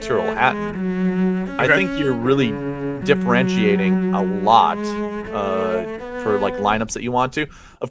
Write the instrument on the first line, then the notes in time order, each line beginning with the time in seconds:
cello
0.00 A3
0.36 G#3
0.74 F#3
1.46 C#4
2.26 C#3
3.00 F#3
4.50 G#3
5.25 A3
5.99 B3